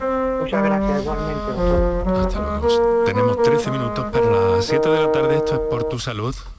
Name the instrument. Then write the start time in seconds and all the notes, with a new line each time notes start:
bassoon
0.00 C4
0.51 G3
1.05 G#3
1.55 F3
2.04 F#3
2.34 G#3
2.61 A#3
3.12 B3
3.36 A#3
3.63 G#3
4.12 A#3
4.67 D#3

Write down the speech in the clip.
Muchas gracias, igualmente, doctores. Hasta luego. Tenemos 13 minutos para las 7 de la tarde. Esto es por tu salud,